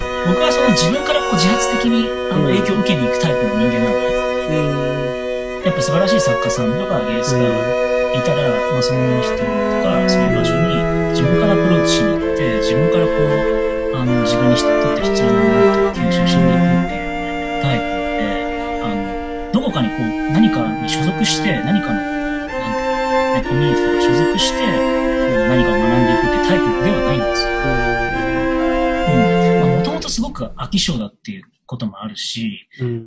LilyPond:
<<
  \new Staff \with { instrumentName = "violin" } { \time 4/4 \tempo 4 = 64 dis''4 fis''4 dis''2~ | dis''2 cis''4 dis''4~ | dis''2 e''2 | d''4 c''2 d''4 |
e''4 f''2.~ | f''4 g''2. | a''4 ais''2 a''4~ | a''4 g''4. f''4. | }
  \new Staff \with { instrumentName = "violin" } { \time 4/4 b'4 cis''4 b'2~ | b'2 cis''4 b'4~ | b'2. gis'4~ | gis'4 a'2 f'4 |
ais'4 c''4 ais'2~ | ais'1 | c''4 ais'4 c''2 | d''2 c''2 | }
  \new Staff \with { instrumentName = "viola" } { \time 4/4 fis'1~ | fis'1~ | fis'2 b4 e'4~ | e'2. d'4 |
g'4 c'4 d'2~ | d'4 dis'2.~ | dis'4 f'4 c'4 f'4~ | f'2 e'4 a'4 | }
  \new Staff \with { instrumentName = "cello" } { \time 4/4 b4 ais4 b2~ | b2 ais4 b4~ | b4. a8 gis8 fis8 e4~ | e4 a2 ais8 a8 |
g4 f4 ais2~ | ais4 dis'4 dis4 d'4 | c'4 d'4 e'4 f'8 e'8 | d'8 c'8 ais4 c'4 f4 | }
>>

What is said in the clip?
僕はその自分からこう自発的にあのうん影響を受けに行くタイプの人間なのね。うん。やっぱ素晴らしい作家さんとか芸術家。いたら、まあその人とかそういう場所に自分からアプローチしに行って、自分からこう、あの自分にとって必要なものっていうのを吸収しに行くっていうタイプで、あの、どこかにこう何かに所属して、何かのこう、なんていうの、ね、コミュニティとかに所属して、こう何かを学んでいくっていうタイプではないんですよ。うん。うん。まあもともとすごく飽き性だっていうこともあるし、うん。